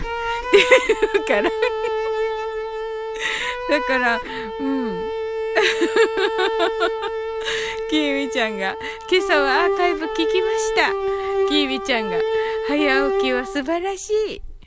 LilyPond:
\new Staff \with { instrumentName = "violin" } { \time 4/4 \tempo 4 = 141 ais'4 b'4 a'2~ | a'1 | b'2 a'2~ | a'1~ |
a'1~ | a'4. g'2 a'8~ | a'4. g'2~ g'8 | a'2 g'2 | }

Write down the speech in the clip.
って言うからだから、うん。きーみちゃんが、今朝はアーカイブ聞きました。きーみちゃんが、早起きは素晴らしい。